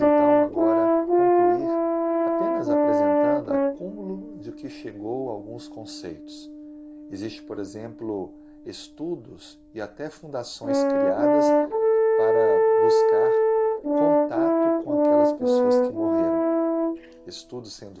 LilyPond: \new Staff \with { instrumentName = "horn" } { \time 4/4 \tempo 4 = 113 d'4 e'4 f'4 e'4~ | e'4 d'4. cis'8 d'4~ | d'1~ | d'1~ |
d'1 | cis'4 d'4 a'2~ | a'2 d'4 e'4 | d'4 b4 e'2 | }